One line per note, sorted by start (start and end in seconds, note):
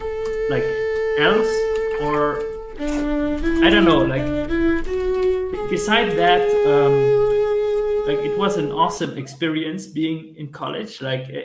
0.00 2.76 A4
2.78 3.42 D4
3.42 4.11 E4
4.16 4.48 D4
4.48 4.83 E4
4.86 5.53 F#4
5.53 8.97 G#4